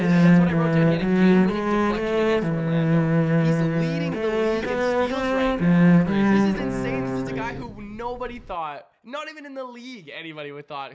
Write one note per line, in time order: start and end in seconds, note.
0.00 0.48 F3
0.51 0.99 E3
1.01 1.48 F#3
1.48 1.95 G#3
1.95 2.42 A3
2.42 4.12 E3
4.14 4.63 A3
4.65 5.10 B3
5.10 5.58 C4
5.59 6.06 F3
6.06 6.54 G3
6.58 7.54 C3